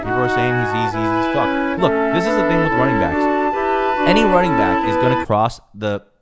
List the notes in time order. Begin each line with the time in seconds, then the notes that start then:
0.00 D#4 F#4 F#5
0.07 F#4
0.48 G#5
0.70 A5
0.91 E4 B4 G#5
1.38 C#4
1.77 A3 C#4 A4 E5
2.23 B3 D4
2.64 C#4 E4 A5
3.09 D4 F#4
3.51 E4 G4 B4
3.94 D4 F#4
4.38 C#4 E4 A4
4.80 B3 B4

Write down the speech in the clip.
People are saying he's he's he's, he's fucked. Look, this is the thing with running backs any running back is going to cross the,